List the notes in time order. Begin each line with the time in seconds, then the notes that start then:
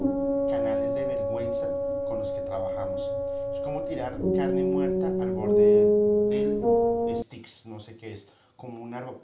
0.00 C#4
4.22 F#3
5.42 G#3
6.62 A#3